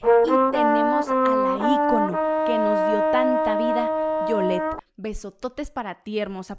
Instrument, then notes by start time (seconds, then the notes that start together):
trombone
0.03 A#3
0.27 C4
0.53 D4
1.06 C4
1.61 D4
2.12 D#4